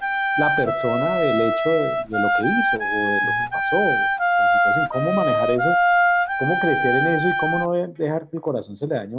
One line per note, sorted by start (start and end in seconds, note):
0.00 0.65 G5
0.65 2.05 E5
2.12 2.42 F5
2.42 2.77 G5
2.78 3.48 G#5
3.50 4.18 G5
4.18 4.88 F5
4.89 5.57 D#5
5.57 6.27 F5
6.27 7.66 G5